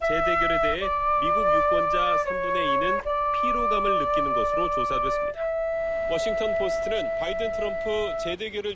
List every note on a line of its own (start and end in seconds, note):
0.00 0.76 E5
0.79 2.25 D5
2.25 3.01 C#5
3.04 5.32 D5
5.32 8.34 E5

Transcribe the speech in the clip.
재대결에 대해 미국 유권자 3분의 2는 피로감을 느끼는 것으로 조사됐습니다. 워싱턴 포스트는 바이든 트럼프 재대결을